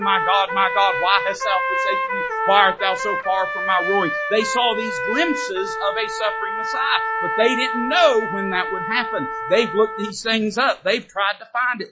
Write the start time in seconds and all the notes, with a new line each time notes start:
0.00 A4
0.47 B4
1.40 C5
2.08 B4
2.29 A4
2.78 B4
2.99 C5
3.23 D5
4.39 C5
4.60 B4
5.55 A4